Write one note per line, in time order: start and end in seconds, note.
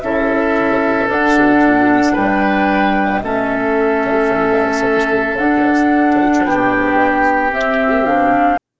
0.00 1.08 C#4
0.00 1.08 E4
0.00 2.12 A4
0.00 1.07 E5
1.08 2.15 D4
1.08 3.22 D4
1.08 2.15 F#5
2.12 3.22 G3
2.12 3.19 B4
2.12 3.22 G5
3.22 5.36 A3
3.22 5.37 C#4
3.22 6.45 A4
3.22 5.37 E5
5.37 6.44 D4
5.37 7.50 D4
5.37 6.44 F#5
6.44 7.52 B3
6.44 8.58 G4
6.44 7.51 G5
7.50 8.04 C4
7.50 8.58 C4
7.50 8.05 E5
8.04 8.58 D4
8.04 8.58 F5